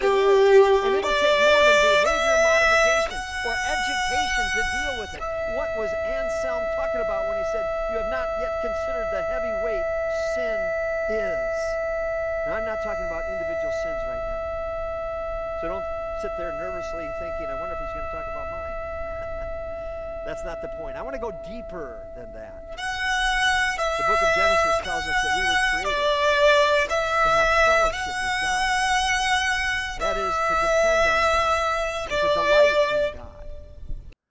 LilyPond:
\new Staff \with { instrumentName = "violin" } { \time 4/4 \tempo 4 = 58 g'4 d''4 e''4 fis''4~ | fis''4 e''2.~ | e''1~ | e''1~ |
e''1~ | e''2 fis''4 e''4 | fis''4 d''4 e''4 fis''4~ | fis''4 e''2 d''4 | }